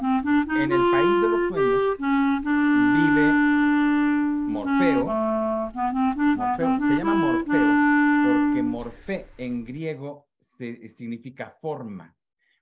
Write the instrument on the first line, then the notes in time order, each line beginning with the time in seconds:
clarinet
0.00 C4
0.22 D4
0.45 D#4
0.67 F4
1.52 G4
1.98 C#4
2.42 D4
4.61 C#4
5.04 A3
5.73 B3
5.92 C4
6.15 D4
6.35 B3
6.58 C4
6.78 D4
7.00 E4
7.45 D4